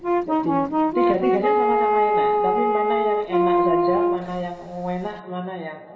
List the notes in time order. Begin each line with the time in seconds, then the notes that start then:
0.00 F4
0.25 D#4
0.44 C#4
0.69 D#4
0.92 F4
1.17 F#4
1.39 G#4
3.27 F4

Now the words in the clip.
Jadi tiga-tiganya sama-sama enak, tapi mana yang enak saja, mana yang enak, mana yang